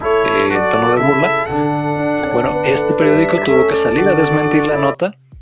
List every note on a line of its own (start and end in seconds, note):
0.00 0.49 A3
0.00 0.49 E4
0.00 2.48 A4
0.00 0.53 C#5
0.49 0.97 F#3
0.49 0.98 F#4
0.49 0.96 D5
0.96 1.47 C#3
0.96 1.49 E4
0.96 1.46 E5
1.46 1.96 D3
1.46 3.47 D4
1.46 2.95 F#5
1.96 2.21 D4
2.23 2.48 C#4
2.48 2.73 B3
2.48 3.46 B4
2.73 2.98 A3
2.99 3.48 G3
2.99 3.72 E5
3.46 3.96 A3
3.46 3.96 C#4
3.46 4.95 A4
3.72 4.95 D5
3.96 4.45 D3
3.96 4.70 F#4
4.45 4.69 D4
4.70 4.95 C#4
4.70 4.94 E4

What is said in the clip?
eh, en tono de burla. Bueno, este periódico tuvo que salir a desmentir la nota